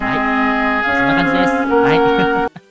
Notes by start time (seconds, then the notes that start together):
0.00 G#3 C4 G#4 D#5
0.82 C#4 F5
1.23 C4
1.67 A#3 A#4 F#5